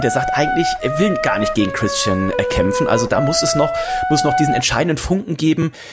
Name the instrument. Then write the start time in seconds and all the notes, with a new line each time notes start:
flute
0.00 F#5
0.78 D#5
1.58 C#5
2.30 B4
3.10 E5
3.85 F#5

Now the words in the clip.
Der sagt eigentlich, er will gar nicht gegen Christian äh, kämpfen. Also da muss es noch, muss noch diesen entscheidenden Funken geben.